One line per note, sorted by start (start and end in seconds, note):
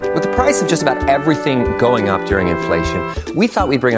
0.00 0.79 G3
0.00 0.79 B3
0.00 1.56 D4
0.00 0.78 G4
0.78 1.58 F#3
0.78 2.37 D4
0.78 1.57 A4
1.58 1.98 G3
1.58 3.14 G4
1.58 2.36 B4
1.98 2.37 F3
2.36 3.14 E3
2.36 3.14 E4
2.36 3.14 C5